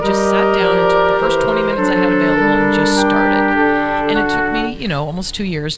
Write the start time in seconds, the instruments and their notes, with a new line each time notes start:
0.00 bassoon G3, clarinet G4, oboe A#4, flute D#5
0.59 bassoon F3, flute D5
1.19 bassoon E3, flute C5
1.76 bassoon F#3, clarinet D4, oboe A4
2.35 bassoon G3, flute A#4
2.95 oboe G4
3.54 bassoon D3, flute A4
4.13 oboe F#4